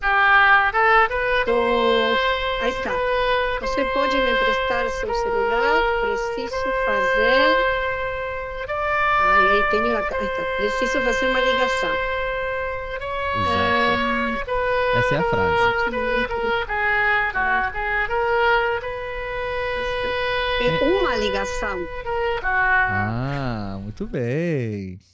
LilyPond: \new Staff \with { instrumentName = "oboe" } { \time 4/4 \tempo 4 = 83 g'4 a'8 b'8 c''2 | b'4 c''2 ais'4~ | ais'4 c''2. | d''2 c''2~ |
c''2 cis''2 | b'4 ais'4 b'8 ais'8 gis'4 | fis'8 gis'8 ais'4 b'2~ | b'2~ b'8 ais'8 fis'4 | }